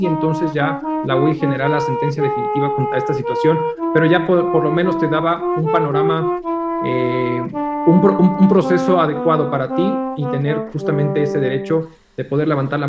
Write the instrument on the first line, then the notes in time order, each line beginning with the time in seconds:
saxophone
0.00 D#4
0.54 C#4
0.81 D#4
1.07 F4
1.35 C#4
1.60 A#4
2.15 G#4
3.21 A#4
3.75 E4
4.31 F4
4.79 E4
5.37 F4
5.62 A4
5.88 G4
6.15 F4
6.40 E4
7.50 D4
8.57 C4
9.09 B3
9.65 C4
10.18 B3
10.42 A3
10.73 G3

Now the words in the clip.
y entonces ya la UIF genera la sentencia definitiva contra esta situación, pero ya por, lo menos te daba un panorama, eh, un, un proceso adecuado para ti y tener justamente ese derecho de poder levantar la